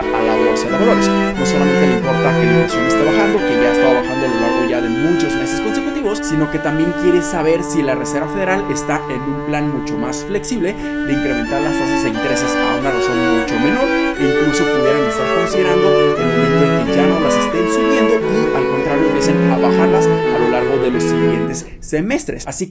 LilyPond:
<<
  \new Staff \with { instrumentName = "violin" } { \time 4/4 \tempo 4 = 89 b'4 e''4 fis''4 g''4 | e''8 fis''8 g''4 a''4 g''4~ | g''4 fis''2.~ | fis''1~ |
fis''8 g''8 a''4 g''4 fis''4 | g''4 fis''4 e''4 d''4 | e''4 d''4 cis''4 b'4~ | b'4 a'2 gis'4 | }
  \new Staff \with { instrumentName = "violin" } { \time 4/4 fis'4 b'4 c''4 b'4 | c''4 b'4 a'2~ | a'1~ | a'1~ |
a'2 d''4 cis''4 | b'4 a'8 d''4 cis''8 a'4 | gis'4 a'8 b'8 e'4 fis'4 | cis'2 fis'4 e'4 | }
  \new Staff \with { instrumentName = "viola" } { \time 4/4 dis'4 e'4 a'4 g'8 fis'8 | e'4 d'4 e'2~ | e'4 d'2.~ | d'1~ |
d'4 e'4 d'4 fis'8 e'8 | d'8 e'8 fis'16 g'16 a'4 g'8 fis'4 | b8 cis'4 b8 a2 | gis4 a4 b2 | }
  \new Staff \with { instrumentName = "cello" } { \time 4/4 a4 g4 fis4 e4 | a4 b4 c'4 cis'4~ | cis'4 d'2 d4~ | d1 |
d'4 cis'4 b4 ais4 | b8 cis'8 d'4 a4 d4 | e4 fis8 gis8 a4 dis8 cis8 | dis8 f8 fis8 e8 dis8 b,8 e4 | }
>>